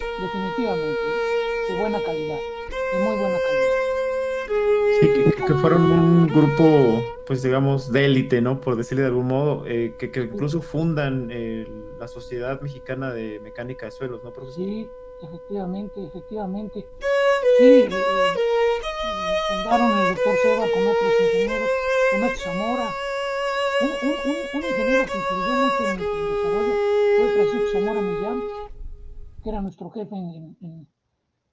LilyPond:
\new Staff \with { instrumentName = "violin" } { \time 4/4 \tempo 4 = 67 ais'2. c''4~ | c''4 gis'4 fis'4 ais'4 | b'1~ | b'1~ |
b'2. cis''8 b'8 | cis''8 ais'8 dis''4 cis''8 b'8 ais'4 | c''4 cis''2~ cis''8 c''8 | cis''4 gis'2. | }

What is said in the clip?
Definitivamente, de buena calidad, de muy buena calidad. Sí, que, que- fueron un grupo, pues digamos, de élite, ¿no? Por decirle de algún modo, eh, que, que incluso fundan eh, la Sociedad Mexicana de Mecánica de Suelos, ¿no, profesor? Sí, efectivamente, efectivamente. Sí, eh, fundaron el doctor Seba con otros ingenieros, el maestro Zamora. Un- un- un ingeniero que influyó mucho en mi desarrollo fue Francisco Zamora Millán, que era nuestro jefe en, en-